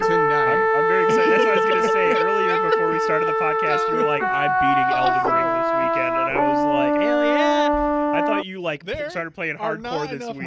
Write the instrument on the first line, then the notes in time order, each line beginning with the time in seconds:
trombone
0.00 A4
4.20 F#4
5.26 E4
6.36 D4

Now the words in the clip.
tonight. I'm, I'm very excited. That's what I was going to say earlier before we started the podcast. You were like, "I'm beating Elden Ring this weekend," and I was like, "Hell yeah!" I thought you like There started playing are hardcore not this week.